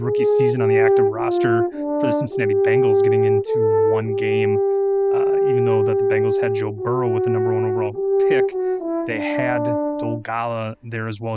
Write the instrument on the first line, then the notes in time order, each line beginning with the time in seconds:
horn
0.00 G#4
0.55 G4
1.14 F4
1.72 D4
2.30 G4
3.45 A4
4.04 G4
6.76 F#4
7.94 G4
8.51 F#4
8.80 E4
9.08 D4